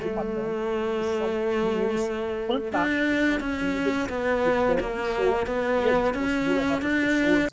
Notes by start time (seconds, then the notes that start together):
0.00 A3
2.72 D4
3.40 C#4
4.09 B3
4.79 A#3
5.46 B3
6.14 C#4
6.81 D4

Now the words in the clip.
de Patrão, que são meninos fantásticos, são incríveis, eles deram um show e a gente conseguiu levar para as pessoas